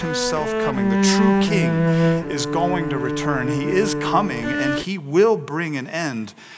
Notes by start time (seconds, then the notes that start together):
0.00 B3
0.38 A3
0.74 G3
1.47 E3
2.23 D3
4.42 D4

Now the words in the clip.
himself coming. The true king is going to return. He is coming, and he will bring an end